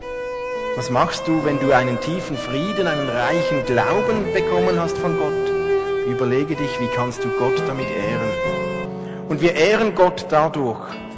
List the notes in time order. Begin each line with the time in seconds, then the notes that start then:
0.01 B4
1.15 C5
2.33 D5
3.20 C5
3.63 B4
4.23 A4
4.82 G4
6.53 B4
7.15 G4
7.74 C5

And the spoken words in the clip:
Was machst du, wenn du einen tiefen Frieden, einen reichen Glauben bekommen hast von Gott? Überlege dich, wie kannst du Gott damit ehren? Und wir ehren Gott dadurch,